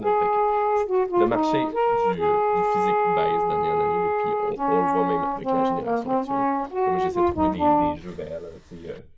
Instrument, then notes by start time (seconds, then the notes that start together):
saxophone
0.00 G#4
0.86 F#4
1.07 F4
1.29 D#4
1.72 A#4
2.17 G#4
4.53 C#4
5.41 C4
5.82 A#3
6.05 C4
6.24 C#4
6.70 F#4
7.11 F4
7.33 D#4
7.56 D4